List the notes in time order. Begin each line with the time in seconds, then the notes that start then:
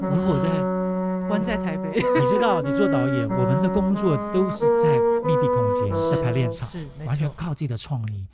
0.00 F#3
1.99 B3
2.61 C#4
3.28 F#3
3.93 G#3
4.59 A#3
5.21 B3
5.89 E3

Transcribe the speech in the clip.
如果在关在台北， 你知道，你做导演，我们的工作都是在密闭空间，在排练场，是完全靠自己的创意。